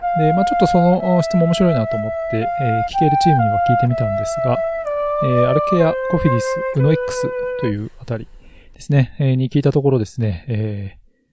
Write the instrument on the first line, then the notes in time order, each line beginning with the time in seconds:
flute
0.00 F5
0.98 E5
2.40 F5
2.93 G5
3.38 F5
3.88 E5
4.85 D5
5.78 C5
6.78 B4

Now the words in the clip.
で、まあちょっとその質問面白いなと思って、えー、聞けるチームには聞いてみたんですが、えー、アルケア、コフィディス、ウノ X というあたり ですね、えー、に聞いたところですね、えー、